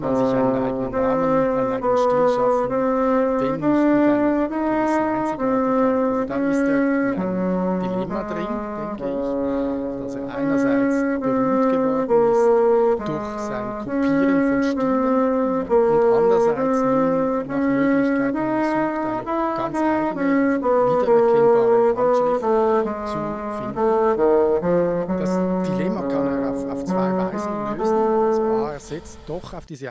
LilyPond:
\new Staff \with { instrumentName = "bassoon" } { \time 4/4 \tempo 4 = 67 c4 c'4 b4 c'4 | d'4 dis'4 c'4 cis'4 | fis4 gis4 cis4. cis'8~ | cis'8 c'4 ais4 gis4 cis'8~ |
cis'8 c'4 ais4 c'4 cis'8~ | cis'8 dis'4 e'8 dis'8 cis'8 b8 ais8~ | ais8 b8 a8 gis4 a8 dis8 f8 | fis4 cis4 fis8 gis8 a4 | }